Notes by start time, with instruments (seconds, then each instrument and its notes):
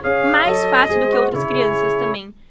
0.00 tuba C#4, trombone G#4, horn C#5, trumpet F5
0.44 tuba F#3, trombone A4, trumpet D#5
0.88 tuba G#3, trombone G#4, horn C5
1.11 trombone F#4
1.32 tuba C#3, trombone E4, horn G#4, trumpet C#5